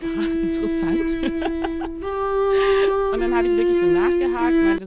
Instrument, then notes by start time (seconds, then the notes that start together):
viola
0.01 E4
2.01 G4
3.17 F4
4.39 E4